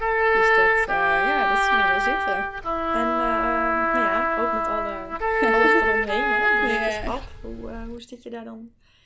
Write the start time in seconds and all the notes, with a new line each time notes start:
0.00 A4
0.87 G4
2.63 E4
5.19 A4
6.07 G#4